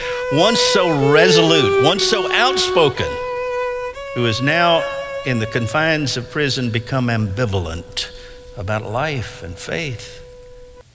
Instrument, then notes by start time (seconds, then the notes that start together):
violin
0.00 B4
0.99 A4
1.46 G4
1.96 F#4
2.95 B4
3.93 C#5
5.90 B4